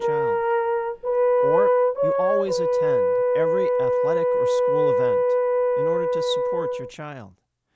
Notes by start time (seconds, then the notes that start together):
0.00 A#4
1.03 B4
1.95 C#5
2.47 B4